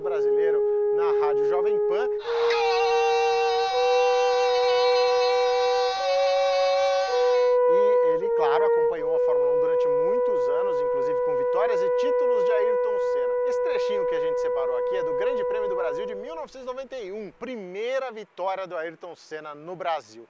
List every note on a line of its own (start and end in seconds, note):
0.00 2.24 G#4
2.24 3.71 A#4
3.71 5.96 B4
5.97 7.08 C#5
7.08 8.20 B4
8.20 8.95 A#4
8.97 16.47 B4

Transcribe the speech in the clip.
brasileiro na Rádio Jovem Pan. E ele, claro, acompanhou a Fórmula 1 durante muitos anos, inclusive com vitórias e títulos de Ayrton Senna. Esse trechinho que a gente separou aqui é do Grande Prêmio do Brasil de 1991, primeira vitória do Ayrton Senna no Brasil.